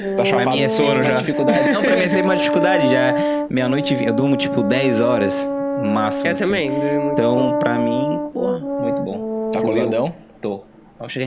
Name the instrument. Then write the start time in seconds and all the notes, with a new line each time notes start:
horn
0.00 G3
0.50 A3
1.27 D4
1.76 C#4
2.00 D4
3.54 C#4
6.57 D4
8.34 B3
8.58 C#4
9.07 A3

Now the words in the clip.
Tá chapado pra mim é de sono já. dificuldade. Não, pra mim é sempre uma dificuldade. Já meia-noite, eu durmo tipo 10 horas no máximo. Eu assim. também, durmo muito Então, pouco. pra mim, porra, muito bom. Tá Fluiu. acordadão? Tô. Ao chegar